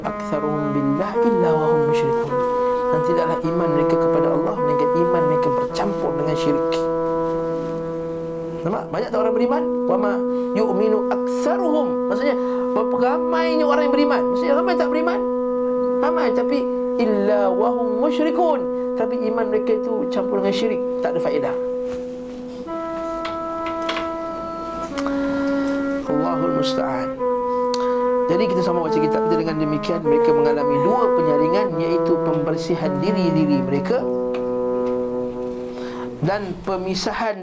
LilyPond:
\new Staff \with { instrumentName = "bassoon" } { \time 4/4 \tempo 4 = 53 gis4 ais4 b4 e4 | b4 e2. | b1~ | b1~ |
b1 | e'2 cis'4 c'4 | b4. a8 gis8 ais8 b4 | e4 fis4 b,2 | }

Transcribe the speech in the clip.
aktharuhum billah illa wa hum musyrikun Dan tidaklah iman mereka kepada Allah Melainkan iman mereka bercampur dengan syirik Nampak? Banyak tak orang beriman? Wa ma yu'minu aktharuhum Maksudnya Berapa ramainya orang yang beriman Maksudnya ramai tak beriman? Ramai tapi Illa wahum musyrikun. Tapi iman mereka itu campur dengan syirik. Tak ada faedah. Allahul Musta'an. Jadi kita sama baca kitab kita dengan demikian Mereka mengalami dua penyaringan Iaitu pembersihan diri-diri mereka Dan pemisahan